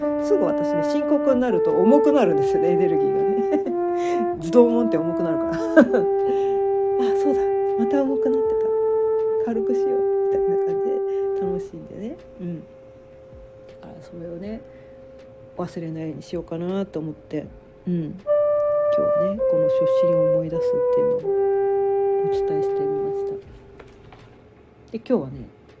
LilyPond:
\new Staff \with { instrumentName = "horn" } { \time 4/4 \tempo 4 = 82 d'2 a'4 g'4~ | g'4 f'4 e'2 | g'2. a'4~ | a'4 g'2. |
c''1~ | c''1~ | c''4 d''4. c''4. | b'4 g'2. | }